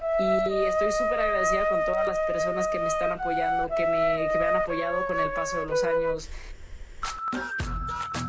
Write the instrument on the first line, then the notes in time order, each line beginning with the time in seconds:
flute
0.00 E5
0.49 D#5
3.16 F#5
3.69 E5
4.17 D#5
4.68 C#5
5.69 B4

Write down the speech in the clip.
y estoy súper agradecida con todas las personas que me están apoyando, que me, que me han apoyado con el paso de los años.